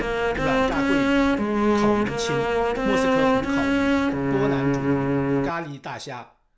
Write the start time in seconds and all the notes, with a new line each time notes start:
0.00 A#3
0.38 C4
0.72 C#4
1.37 G#3
2.08 A#3
2.76 C4
3.43 C#4
4.12 C#3